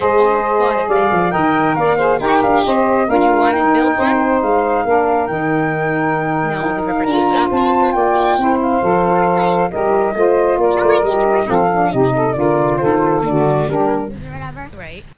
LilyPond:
<<
  \new Staff \with { instrumentName = "flute" } { \time 4/4 \tempo 4 = 136 dis''2 f''4 g''4 | f''4 g''8 f''8 dis''4 f''4 | g''2 f''2 | g''2.~ g''8 f''8 |
ais''4 a''4 g''4. f''8~ | f''2 dis''2 | d''4 dis''4 f''4 dis''4 | d''4 c''4 d''4 ais'4 | }
  \new Staff \with { instrumentName = "saxophone" } { \time 4/4 c''2 d''4 dis''4 | d''8 c''8 ais'4 c''4 ais'4~ | ais'4 c''2 ais'4~ | ais'1~ |
ais'4 c''4 d''4 c''4~ | c''2 ais'4 c''4 | ais'2 a'4 g'8 a'8 | ais'4 a'2 g'4 | }
  \new Staff \with { instrumentName = "saxophone" } { \time 4/4 gis'2. ais'4~ | ais'8 gis'8 g'2 f'4 | dis'2. d'4 | dis'1 |
f'2. e'4 | a'2 g'4 f'4~ | f'4 g'4 c'8 d'8 dis'4 | f'2 fis'4 d'4 | }
  \new Staff \with { instrumentName = "tuba" } { \time 4/4 gis2 g8 f8 dis4 | ais4 dis'8 d'8 c'4 d'4 | dis'4 c'4 gis4 ais4 | dis2. dis'4 |
d'4 c'4 ais4 c'4 | f2 g4 a4 | ais8 a8 g4 f4 c4 | d4 dis4 d4 g4 | }
>>